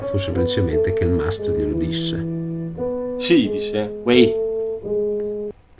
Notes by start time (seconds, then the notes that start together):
0.00 C#4
0.35 B3
0.70 A3
1.38 G#3
1.71 E3
2.77 B3
3.43 G#3
4.12 A3
4.84 G#3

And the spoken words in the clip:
fu semplicemente che il master glielo disse. Sì, dice, wey.